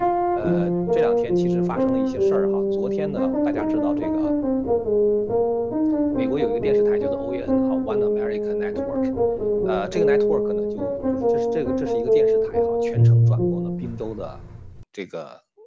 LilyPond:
\new Staff \with { instrumentName = "tuba" } { \time 4/4 \tempo 4 = 139 f'4 f4 ais4 f4 | c'4 g2~ g16 c'8 d'16~ | d'16 dis'8 d'8 dis'8 d'8 c'8 ais8 gis8.~ | gis16 ais4 dis'8 d'8 c'8 ais8 gis8.~ |
gis16 cis'4 c'4 gis4.~ gis16~ | gis16 cis'8 c'8 ais8 gis8 fis8. gis4~ | gis4 cis'8 c'8 ais4 c'8 ais8 | a4 ais4 ais,4 f4 | }